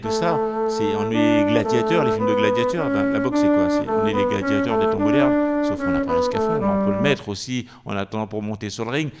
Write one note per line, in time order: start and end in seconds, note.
0.03 1.12 A3
1.12 1.63 D4
1.63 2.18 A3
2.18 2.73 B3
2.77 3.30 C#4
3.30 3.85 D4
3.86 4.11 A3
4.11 4.39 B3
4.40 4.67 C#4
4.68 4.96 A3
4.97 5.77 D4
5.77 6.05 C#4
6.07 6.32 B3
6.32 6.59 A3
6.59 7.14 G3